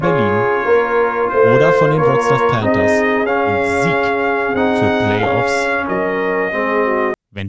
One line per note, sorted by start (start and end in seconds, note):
0.00 0.64 C#4
0.00 2.60 F4
0.00 0.64 G#4
0.00 1.29 C#5
0.64 1.29 A#3
0.64 1.30 A#4
1.29 1.95 A3
1.29 1.94 C5
1.29 1.93 C5
1.93 2.61 A#3
1.93 2.58 A#4
1.93 2.61 C#5
2.59 3.23 C4
2.59 3.26 D#4
2.59 5.85 G#4
2.59 3.26 D#5
3.23 4.53 C#4
3.23 4.55 C#4
3.23 4.55 F5
4.54 5.19 C4
4.54 5.20 D#4
4.54 5.19 F#5
5.19 5.87 C#4
5.19 6.51 C#4
5.19 5.85 F5
5.87 6.52 F#3
5.87 6.52 A#4
5.87 7.14 D#5
6.51 7.14 G#3
6.51 7.14 C4
6.51 6.84 G#4
6.84 7.14 F#4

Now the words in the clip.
Berlin oder von den Wroclaw Panthers und Sieg für Playoffs, wenn